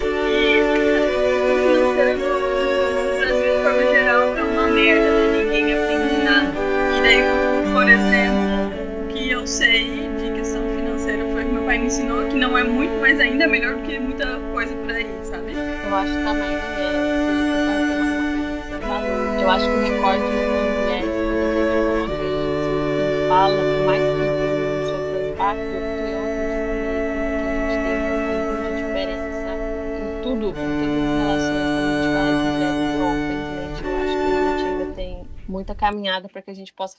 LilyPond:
<<
  \new Staff \with { instrumentName = "violin" } { \time 4/4 \tempo 4 = 55 d''2 cis''4 d''4 | e''4 fis''4 g''4 fis''4 | e''1~ | e''2~ e''16 fis''4.~ fis''16~ |
fis''4~ fis''16 e''4 d''4 cis''8.~ | cis''16 d''2. e''8.~ | e''1 | fis''2. a''4 | }
  \new Staff \with { instrumentName = "violin" } { \time 4/4 a'4 b'4 cis''4 b'4 | a'2 g'4 d''4 | a'1~ | a'1~ |
a'4~ a'16 b'2 a'8.~ | a'1~ | a'1~ | a'1 | }
  \new Staff \with { instrumentName = "viola" } { \time 4/4 fis'1 | e'4 d'8 cis'8 d'2 | cis'1~ | cis'2~ cis'16 d'4.~ d'16~ |
d'4~ d'16 b2 e'8.~ | e'16 fis'2. cis'8.~ | cis'1 | d'2. fis'4 | }
  \new Staff \with { instrumentName = "cello" } { \time 4/4 d'4 b4 ais4 b4 | cis'4 d'4 b4 g4 | a1~ | a2~ a16 d'4.~ d'16~ |
d'4~ d'16 gis2 a8.~ | a16 d2. a8.~ | a1 | d2. d'4 | }
>>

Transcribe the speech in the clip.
E, cara, questão financeira no, no, no, Brasil, de forma geral, é uma merda, né? Ninguém aprende nada. E daí, por exemplo, o que eu sei de questão financeira foi que meu pai me ensinou, que não é muito, mas ainda é melhor do que muita coisa por aí, sabe? Eu acho também, é, Sulica, só retomando uma coisa que você falou, eu acho que o recorte de mulheres, quando a gente coloca isso e fala, por mais que todo mundo sofra o impacto, eu acredito mesmo que a gente tem um abismo de diferença em tudo, em todas as relações, quando a gente fala de mulheres e homens. Felizmente, eu acho que a gente ainda tem muita caminhada para que a gente possa